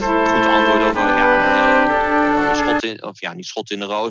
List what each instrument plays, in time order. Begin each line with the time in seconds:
0.00 cello A3, saxophone E4, oboe A4 C5
0.93 cello B3, saxophone D4, oboe G4 B4
1.40 cello C4
1.89 cello D4, oboe A4
2.35 oboe F#4
2.56 oboe G#4